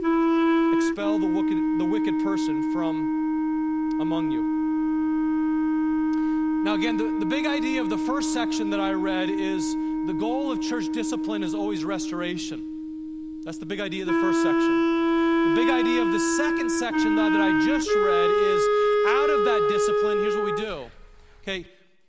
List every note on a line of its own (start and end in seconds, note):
0.00 0.94 E4
0.96 14.05 D#4
14.05 16.87 E4
16.90 17.83 D#4
17.85 20.66 G#4